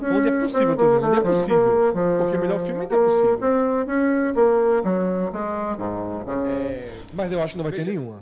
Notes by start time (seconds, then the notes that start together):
0.00 C#4
0.53 C4
0.76 A#3
1.00 A3
1.23 F3
1.48 A#3
1.93 F3
2.89 A#3
3.40 C4
3.86 C#4
4.35 A#3
4.84 F#3
5.32 G#3
5.77 G#2
6.26 C#3